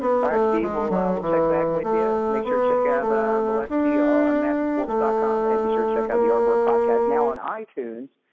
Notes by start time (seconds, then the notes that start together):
0.00 B3
0.29 A3
0.62 G#3
0.90 F#3
1.21 E3
1.83 A3
2.44 B3
3.01 A3
3.69 D4
4.87 A3
6.09 A#3